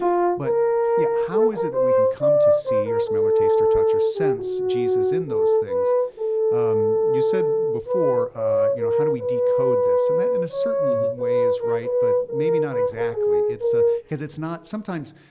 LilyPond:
\new Staff \with { instrumentName = "horn" } { \time 4/4 \tempo 4 = 137 f'4 ais'2 a'8 ais'8 | c''4 d''4 c''8 ais'8 a'4~ | a'4. g'8 fis'2 | a'4 b'4 a'2~ |
a'2 b'4 cis''4 | ais'4 b'2. | cis''4. b'4 ais'8 b'4 | ais'4 b'8 ais'8 gis'4 ais'4 | }